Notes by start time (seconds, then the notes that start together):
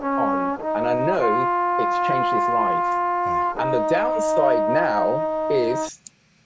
0.00 C#4
0.59 D#4
1.20 F4
3.56 D#4